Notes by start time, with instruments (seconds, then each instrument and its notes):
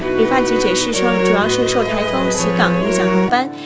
0.00 cello B2, viola D#4, violin F#4 B4
0.92 cello F#3, viola F#4, violin A#4 C#5
1.42 cello B3, violin B4 D#5
1.69 cello A#3
1.90 cello G#3, viola G#4
2.11 cello F#3
2.37 cello F3, violin C#5
2.82 cello F#3, viola F#4, violin A#4